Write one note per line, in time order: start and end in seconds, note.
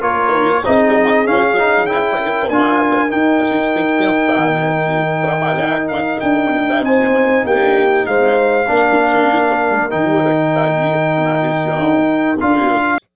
0.00 0.63 A#3
0.00 0.62 F4
0.00 0.62 A#4
0.00 0.64 C#5
0.64 1.26 C4
0.64 1.26 D#4
0.64 2.17 G#4
0.64 1.27 D#5
1.26 1.57 C#4
1.26 2.49 C#4
1.26 1.86 F5
1.58 1.87 D#4
1.86 2.49 E4
1.86 2.48 G5
2.17 6.81 A#4
2.49 3.11 D4
2.49 3.08 F4
2.49 3.11 G#5
3.08 8.65 D#4
3.08 4.36 D#4
3.08 5.88 G5
4.36 5.58 D#3
5.58 6.19 D#4
5.88 6.19 F5
6.20 6.81 D4
6.20 6.82 G5
6.81 7.43 C4
6.81 7.45 C5
6.81 7.46 G#5
7.43 8.05 A#3
7.43 8.07 G4
7.43 8.06 G5
8.06 8.68 G#3
8.06 8.69 C5
8.06 9.91 F5
8.67 9.92 A#3
8.67 9.90 D4
8.67 12.98 A#4
9.90 11.78 D#3
9.90 12.37 D#4
9.90 12.38 G5
11.78 12.39 D#4
12.40 12.98 D4
12.40 12.98 F4
12.40 12.98 F5